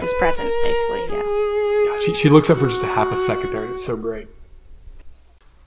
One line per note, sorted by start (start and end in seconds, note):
0.00 0.36 B4
0.36 1.07 A#4
1.07 2.53 G#4
2.53 4.00 F#4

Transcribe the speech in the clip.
his present, basically. Yeah. God, she she looks up for just a half a second there, and it's so great